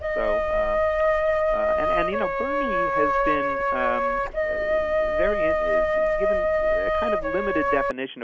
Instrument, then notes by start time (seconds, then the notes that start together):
flute
0.00 D#5
2.12 C#5
4.33 D#5
7.22 C#5